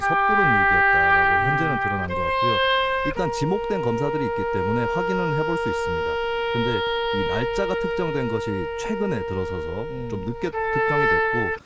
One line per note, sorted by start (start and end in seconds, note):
0.00 2.09 G4
2.09 3.14 C5
3.15 10.52 A#4
10.52 11.57 A4